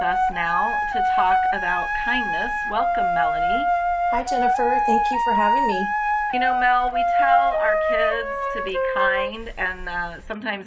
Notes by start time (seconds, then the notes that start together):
0.00 F#5
0.32 G#5
0.92 F#5
1.52 G#5
2.73 F5
4.24 F#5
4.54 G#5
5.12 A#5
5.71 G#5
6.31 F#5
6.92 F5
7.51 D#5
8.10 C#5
8.73 C5